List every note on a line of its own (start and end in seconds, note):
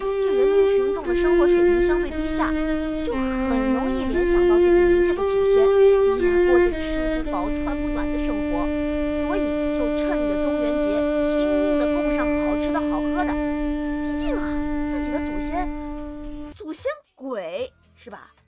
0.00 1.02 G4
1.05 2.08 F4
2.09 3.10 D#4
3.10 4.13 C4
4.13 5.16 F4
5.16 6.19 G4
6.19 6.71 F4
6.71 7.23 D#4
7.24 16.52 D4